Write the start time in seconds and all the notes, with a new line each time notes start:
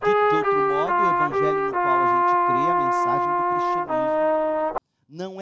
0.02 G#4
0.43 G4
0.87 F4
1.31 G4
1.73 F4
3.87 D#4